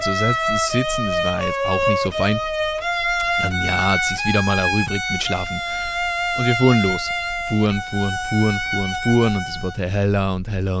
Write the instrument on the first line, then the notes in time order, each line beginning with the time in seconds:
violin
0.00 E5
0.69 D#5
1.39 C#5
2.11 D#5
2.81 F5
3.50 F#5
4.17 G#5
4.87 F#5
5.24 F5
7.69 F#5